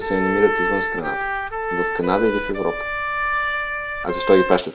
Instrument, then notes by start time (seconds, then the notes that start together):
oboe
0.00 A4
1.02 G4
1.50 A4
2.02 B4
2.53 D5
4.07 C5